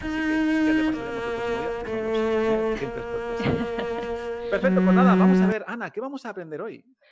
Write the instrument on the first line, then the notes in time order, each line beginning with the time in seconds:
cello
0.01 D#4
0.93 A#3
1.85 A3
2.78 A#3
4.62 F#3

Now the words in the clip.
así que ¿qué repasaremos el próximo día? No lo sé, siempre es sorpresa. Perfecto, pues nada, vamos a ver, Ana, ¿qué vamos a aprender hoy?